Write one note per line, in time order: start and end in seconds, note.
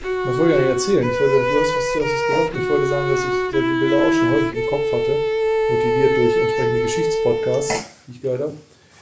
0.03 1.01 F#4
1.01 2.00 B4
2.00 2.50 A#4
2.53 3.52 F#4
3.52 4.53 E4
4.54 7.81 A4